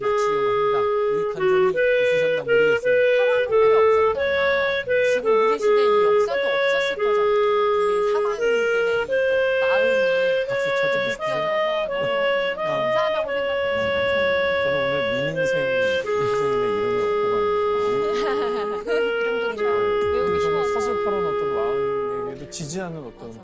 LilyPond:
\new Staff \with { instrumentName = "clarinet" } { \time 4/4 \tempo 4 = 86 gis'2 fis'8 b'4 ais'8 | b'4 a'4 cis''4 b'8 a'8 | gis'4 cis''4 gis'2 | ais'4 c''2 cis''4 |
dis''4 cis''4 dis''4 cis''4~ | cis''2 c''4 gis'4~ | gis'2. ais'4 | gis'1 | }